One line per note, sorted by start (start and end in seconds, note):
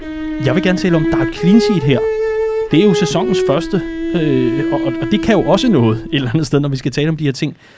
0.00 0.88 D#4
0.88 1.33 E4
1.36 1.79 G#4
1.79 2.69 A4
2.69 3.13 G#4
3.13 3.57 F#4
3.57 6.26 E4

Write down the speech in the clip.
jeg vil gerne tale om, der er et clean sheet her. Det er jo sæsonens første, øh, og, og det kan jo også noget et eller andet sted, når vi skal tale om de her ting.